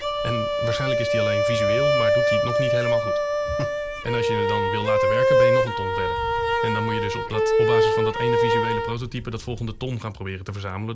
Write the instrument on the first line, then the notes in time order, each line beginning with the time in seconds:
violin
0.00 D5
4.04 A#4
4.85 C5
5.66 A#4
7.32 A4
8.13 A#4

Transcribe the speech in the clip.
En waarschijnlijk is die alleen visueel, maar doet die nog niet helemaal goed. en als je het dan wil laten werken, ben je nog een ton verder. En dan moet je dus op, dat, op basis van dat ene visuele prototype dat volgende ton gaan proberen te verzamelen.